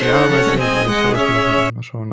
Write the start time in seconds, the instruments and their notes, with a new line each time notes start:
0.00 cello D#4, viola A4, violin C5 F#5
0.30 cello C#4, violin C#5
0.57 cello C4, viola G#4, violin D#5 G#5
0.86 cello G#3, violin F#5
1.13 cello C#4, violin C#5 E5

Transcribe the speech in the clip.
ja, mal sehen, vielleicht schaue ich's mir noch mal an, mal schauen.